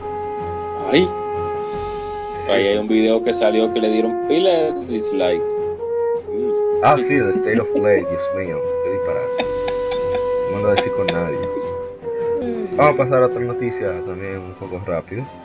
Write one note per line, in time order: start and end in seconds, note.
0.00 2.88 G#4
2.88 3.10 F#4
3.12 4.87 F4
4.87 5.76 G#4
5.78 6.23 A#4
6.23 6.86 G#4
6.86 7.53 F#4
7.56 8.00 G#4
8.00 8.44 C#5
8.45 12.00 B4
12.02 12.43 A#4
12.43 14.21 F#4